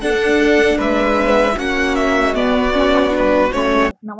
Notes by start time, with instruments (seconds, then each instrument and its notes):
0.00 viola D4, cello D4, violin A4 F#5
0.77 cello G#3, violin B4 E5
1.56 cello A#3, viola C#4, violin F#4 F#5
1.95 violin E5
2.34 cello B3, viola B3, violin D5
2.73 viola C#4
3.10 viola D4
3.16 violin B4
3.52 cello A3, viola C#4, violin C#5